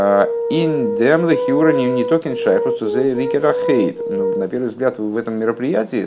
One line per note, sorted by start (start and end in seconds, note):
0.00 1.11 A#4
1.11 2.24 B4
2.26 2.81 A#4
2.81 3.09 G#4
3.13 3.38 A#4
3.38 3.95 B4
3.95 4.52 A#4